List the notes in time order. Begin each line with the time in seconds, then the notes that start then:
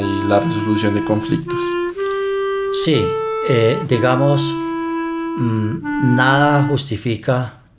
0.00 E4
1.45 F4
1.94 G4
2.89 A4
3.88 E4
5.80 D4